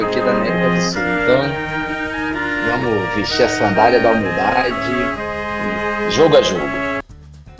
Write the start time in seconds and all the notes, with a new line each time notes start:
0.00 G#3 C4 D#4 G#4
0.22 G3
0.45 F3 G#4 D#5
0.92 A#3 D4 A#4 F5
1.39 D#3 D#4 G5
1.87 D#4
2.11 G#5
2.33 D4 F4 A#5
2.81 A#3 A#4 D5
3.28 D#4 D#5 F#5
3.73 C#4 G5
4.21 C4 G#4 G#5
4.68 C#4 C#5 E5
5.15 G#3 C5 D#5
6.54 C#4 C#5 E5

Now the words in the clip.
aqui da América do Sul. Então, vamos vestir a sandália da humildade e jogo a jogo.